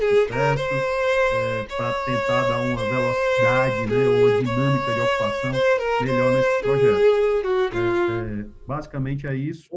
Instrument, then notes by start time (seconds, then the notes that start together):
violin
0.00 G#4
0.31 A#4
0.56 C5
1.69 C#5
2.76 C5
3.89 G#4
4.45 C#5
5.52 C5
5.78 A#4
6.07 C5
6.62 G#4
7.43 F#4
7.73 F4